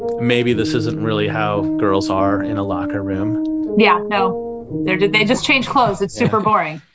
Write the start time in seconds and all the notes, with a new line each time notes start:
0.00 A#3
0.52 D#3
1.53 D#4
2.17 D4
3.17 D#4
3.66 G#3
4.16 A#3
4.70 D#3